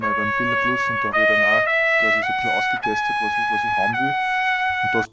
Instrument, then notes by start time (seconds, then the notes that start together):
trumpet
0.01 C#5
1.12 D#5
1.66 E5
2.22 F#5
2.82 G#5
3.93 F#5